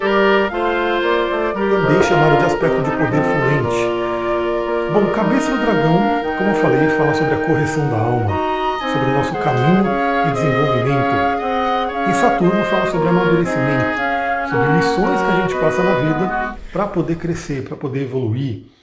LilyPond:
<<
  \new Staff \with { instrumentName = "flute" } { \time 4/4 \tempo 4 = 116 d''4 f''4 d''4. dis''8 | f''4 dis''2 d''4~ | d''2 dis''4 f''4 | g''2. fis''4 |
ais''4 gis''4 fis''4 f''4 | dis''4 f''4 fis''4 f''4 | dis''4 cis''4 dis''4 f''4 | fis''2 dis''2 | }
  \new Staff \with { instrumentName = "oboe" } { \time 4/4 ais'4 c''2 ais'4~ | ais'4. a'16 g'16 a'4 ais'4~ | ais'1~ | ais'1 |
dis''2 c''4 cis''4 | dis''4 cis''4 dis''4 cis''4 | c''4 ais'4 gis'2 | fis'4 ais'4 b'4. fis'8 | }
  \new Staff \with { instrumentName = "clarinet" } { \time 4/4 g'4 f'2 g'4 | f'4 g'8 dis'8 c'8 f'4.~ | f'2 dis'4. d'8 | dis'1 |
fis'4 dis'4 gis'2~ | gis'1~ | gis'8 fis'8 f'4 dis'4 cis'4~ | cis'4 fis'2 b4 | }
  \new Staff \with { instrumentName = "bassoon" } { \time 4/4 g4 a4 ais8 a8 g8 f8 | dis8 d8 c4 f4 ais,4~ | ais,4 ais8 gis8 g8 dis8 ais4 | dis1 |
dis'4 c'4 gis4 cis'4 | c'4 cis'4 c'4 cis'4 | gis4 ais4 c'4 cis'4 | ais4 fis4 b4 gis4 | }
>>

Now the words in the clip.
Também chamaram de aspecto de poder fluente. Bom, cabeça do dragão, como eu falei, fala sobre a correção da alma, sobre o nosso caminho de desenvolvimento. E Saturno fala sobre amadurecimento, sobre lições que a gente passa na vida para poder crescer, para poder evoluir,